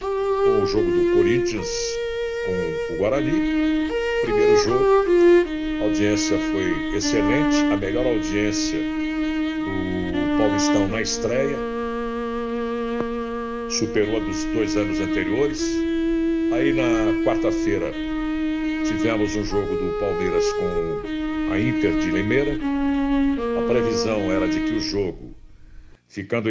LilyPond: \new Staff \with { instrumentName = "viola" } { \time 4/4 \tempo 4 = 77 g'4 f'4 ais'2 | dis'4 ais'8 gis'8 g'8 f'8 dis'4~ | dis'4 d'4 dis'2~ | dis'4 d'4 ais2~ |
ais2 dis'2 | e'2. dis'4~ | dis'4 gis'2 dis'4~ | dis'4 cis'4 ais4 dis'4 | }